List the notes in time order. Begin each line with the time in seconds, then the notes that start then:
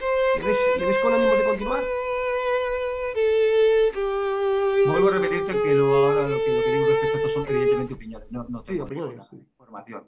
0.00 C5
0.42 B4
0.78 C5
1.60 B4
3.14 A4
3.94 G4
5.51 G#4
6.27 A4
7.47 G#4